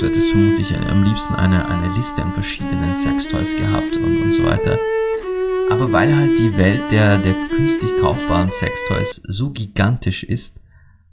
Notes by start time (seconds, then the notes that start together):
0.00 E4
0.60 D4
2.60 C#4
3.24 D#4
3.89 E4
4.54 A4
5.23 F#4
5.86 E4
6.52 D4
7.49 E4
7.78 F#4
8.14 D4
8.47 B4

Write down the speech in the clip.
Du hättest vermutlich am liebsten eine, eine Liste an verschiedenen Sextoys gehabt und, und so weiter. Aber weil halt die Welt der, der künstlich kaufbaren Sextoys so gigantisch ist,